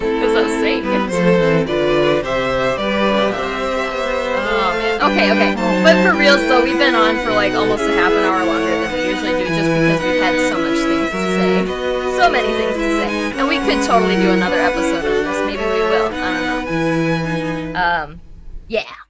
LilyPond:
<<
  \new Staff \with { instrumentName = "violin" } { \time 4/4 \tempo 4 = 108 a'4. b'8 c''4 d''4 | e''4 d''4 e''2 | f''4 g''4 a''4 g''4 | fis''2 e''4 fis''4~ |
fis''4 gis''4 fis''4 e''4~ | e''4 dis''2 e''8 gis''8 | fis''1 | e''4 fis''4 gis''2 | }
  \new Staff \with { instrumentName = "violin" } { \time 4/4 e'2 a'4 b'4 | c''4 b'4 c''2~ | c''4 b'4 c''4 b'4~ | b'4. a'8 gis'4 cis''4 |
b'1 | ais'4 b'2. | cis''8 b'8 ais'4 b'4 a'8 b'8 | cis''4 b'2. | }
  \new Staff \with { instrumentName = "viola" } { \time 4/4 c'4. b8 a8 c'8 f'4 | g'1 | a'4 d'4 dis'4 e'4~ | e'4 dis'4 e'2 |
dis'4 e'4 dis'4 e'4 | fis'2. e'8 dis'8 | cis'4 fis'8 e'8 d'8 e'8 fis'8 g'8 | a'4 dis'4 e'4 dis'4 | }
  \new Staff \with { instrumentName = "cello" } { \time 4/4 a4. g8 f8 e8 d4 | c4 g4 c'4 b4 | a4 g4 fis4 g8 a8 | b4 b,4 cis'8 b8 a4 |
b4 e4 b4 cis'4 | fis4 b4 a4 gis4 | ais8 gis8 fis4 b8 cis'8 d'4 | a4 b4 e2 | }
>>